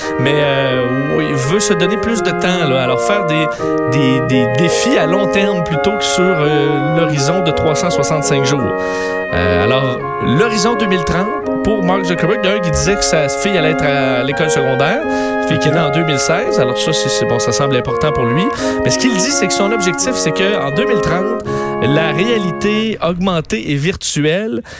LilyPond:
<<
  \new Staff \with { instrumentName = "trumpet" } { \time 4/4 \tempo 4 = 84 dis''2. f''4~ | f''4 dis''2. | f''4 fis''4 f''2 | dis''2 cis''2 |
dis''2 f''2 | g''4 gis''4 f''4 dis''4~ | dis''4 cis''4 dis''4 f''4 | dis''2 cis''2 | }
  \new Staff \with { instrumentName = "horn" } { \time 4/4 ais'4 c''2. | d''4 ais'4 c''2 | cis''4 ais'8 c''8 cis''4. b'8 | ais'4 gis'2.~ |
gis'8 ais'8 c''4 cis''2~ | cis''4 dis''4. cis''8 c''4~ | c''4 ais'4 gis'8 fis'8 f'4 | ais'4 gis'8 fis'8 f'2 | }
  \new Staff \with { instrumentName = "trombone" } { \time 4/4 g'2 gis'4. g'8 | f'4 g'4 gis'2~ | gis'4 fis'4 gis'4 cis'4~ | cis'4 c'4 f'2 |
dis'4 gis'2. | ais'4 gis'2.~ | gis'4 f'4 dis'4 cis'4~ | cis'4 c'4 gis2 | }
  \new Staff \with { instrumentName = "tuba" } { \time 4/4 dis'8 cis'8 c'8 ais8 gis8 g8 f4 | ais4 dis4 gis8 ais8 c'8 gis8 | cis'4 dis'4 cis'8 b8 ais8 gis8 | fis4 gis4 cis4 cis'4 |
c'4 gis4 cis'4 c'4 | ais4 c'4 cis'4 gis4~ | gis4 ais4 c'4 cis'4 | fis4 gis4 cis2 | }
>>